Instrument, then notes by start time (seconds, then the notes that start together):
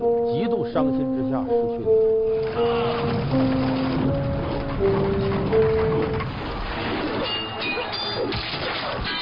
tuba
0.00 A#3
0.75 C4
1.46 A#3
1.83 A3
2.54 A#3
3.30 C4
4.04 C#4
4.78 G3
5.48 A3